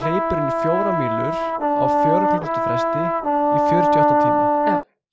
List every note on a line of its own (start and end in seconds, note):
0.00 1.60 E4
1.60 2.41 D4
2.42 3.23 E4
3.23 4.83 D4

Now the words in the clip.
hleypur inn í fjóra mílur á fjóra klukkustu fresti í 48 tíma. Já.